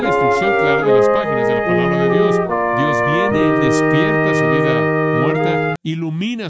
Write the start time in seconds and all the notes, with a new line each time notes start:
0.00 C#4 F4 G#4 F5
0.41 G4 A#4
0.81 G#3 G#4 C5 D#5
1.24 A#4
1.64 F3 G#4
2.08 G4
2.45 A#3 F4 A#4 D5
3.30 D#3 G4 D#5
5.34 G#4 F5